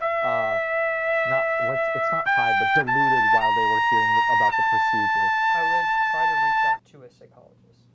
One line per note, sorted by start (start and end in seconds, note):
0.00 2.25 E5
2.25 2.82 G5
2.86 3.40 A5
3.40 4.51 A#5
4.51 6.77 A5